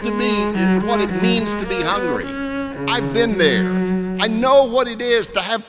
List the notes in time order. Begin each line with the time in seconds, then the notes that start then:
0.00 G#3
0.54 F#3
0.81 G#3
1.09 F#3
1.38 G#3
1.63 A#3
1.93 B3
2.22 C#4
2.75 C#3
3.29 F#3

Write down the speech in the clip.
to be, what it means to be hungry. I've been there. I know what it is to have